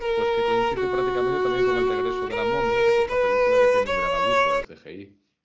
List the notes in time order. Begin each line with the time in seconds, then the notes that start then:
0.00 A#4
0.76 F#4
2.30 A#4
3.08 B4
3.86 C#5